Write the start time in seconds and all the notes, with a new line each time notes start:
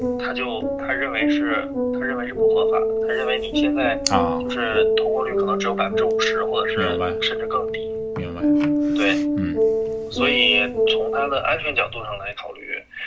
0.00 B3
0.61 C#4
1.19 D4
1.47 C#4
1.74 B3
2.35 A3
3.52 D4
3.82 C#4
4.11 B3
4.72 A3
5.31 G3
5.90 A3
8.40 D4
9.54 A3
10.16 B3
10.74 A3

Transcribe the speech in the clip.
他就他认为是他认为是不合法的，他认为你现在啊就，是通过率可能只有百分之五十，或者是甚至更低。明白。对，嗯所以从它的安全角度上来考虑，